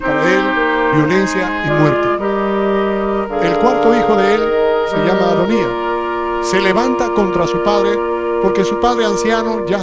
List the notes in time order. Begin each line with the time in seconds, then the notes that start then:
0.00 C4 D#4 G4 C5
0.55 A#3
1.08 G#3 G#4
1.66 F4 D5
2.17 G3 G4 A#4 D#5
3.27 D3 G#4 F5
4.34 D#3 D#5
4.90 G3 G4
5.46 A#3 F4 D5